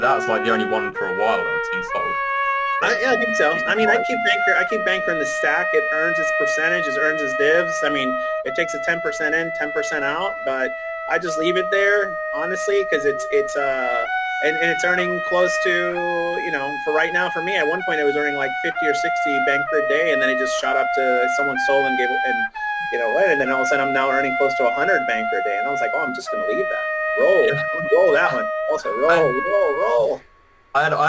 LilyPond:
\new Staff \with { instrumentName = "trumpet" } { \time 4/4 \tempo 4 = 64 fis'4 ais'4 cis''4 dis''4 | f''4 dis''2.~ | dis''4 e''2. | dis''2~ dis''8 e''8 fis''4 |
dis''4 gis''2 fis''4 | f''4 dis''4 f''4 g''4 | gis''4 f''2. | dis''2~ dis''8. cis''4~ cis''16 | }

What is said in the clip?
that was like the only one for a while that I'd seen sold. I, yeah, I think so. I mean, I keep banker. I keep banker in the stack. It earns its percentage. It earns its divs. I mean, it takes a ten percent in, ten percent out. But I just leave it there, honestly, because it's it's uh and, and it's earning close to you know for right now for me. At one point, it was earning like fifty or sixty banker a day, and then it just shot up to someone sold and gave and you know and then all of a sudden I'm now earning close to hundred banker a day, and I was like, oh, I'm just going to leave that. Roll, Yeah. Roll that one. Also, roll, roll, roll. I had I